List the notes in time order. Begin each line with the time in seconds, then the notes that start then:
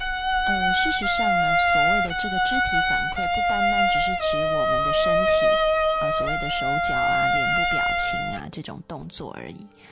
0.00 F#5
1.02 F5
2.09 F#5
3.15 F5
4.20 D#5
6.26 F5